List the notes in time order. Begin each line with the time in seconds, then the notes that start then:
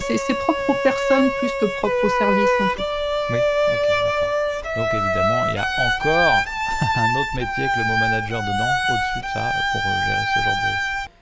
0.00 C#5
1.83 B4
2.77 D5
4.64 E5
5.56 F#5
6.00 G5
6.46 A5
7.39 G5
8.30 F#5
9.22 G5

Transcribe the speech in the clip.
C'est propre aux personnes plus que propre au service en fait. Oui, ok, d'accord. Donc évidemment, il y a encore un autre métier que le mot manager dedans, au-dessus de ça, pour euh, gérer ce genre de...